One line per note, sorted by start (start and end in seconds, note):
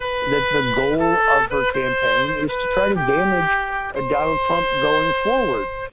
0.00 0.97 B4
0.99 1.48 A4
1.50 1.73 B4
1.73 2.46 C5
2.48 2.95 B4
2.95 3.93 G4
3.94 5.90 C5